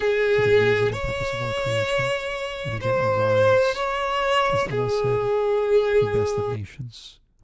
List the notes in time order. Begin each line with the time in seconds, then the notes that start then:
0.00 G#4
0.92 C#5
2.80 C5
3.75 C#5
4.70 G#4